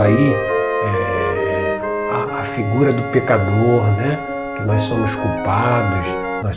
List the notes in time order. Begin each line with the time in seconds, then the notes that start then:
0.00 C4 G4 C5 D#5
0.26 A#3
0.47 A3 F4
0.90 A#3 A#4 D5
1.13 G#3
1.34 G3 D#4 D#5
1.80 G#3 G#4 C5
2.25 C#3 C#4 F5
4.25 C#4
4.67 C4 D#4 G#5
4.92 C#4
5.16 D#4
5.37 F#5
5.57 C#4 F5
6.01 F#3 A#4 F#5
6.24 F5